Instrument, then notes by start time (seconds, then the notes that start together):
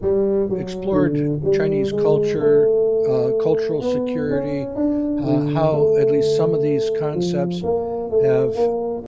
tuba
0.01 G3
0.49 F#3
0.92 D3
1.44 G3
1.91 G#3
2.39 A3
3.81 B3
4.29 C#4
4.75 D4
5.23 D3
5.72 A3
7.14 F3
7.63 A#3
8.10 A3
8.55 A#3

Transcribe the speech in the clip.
explored Chinese culture, uh, cultural security, uh, how at least some of these concepts have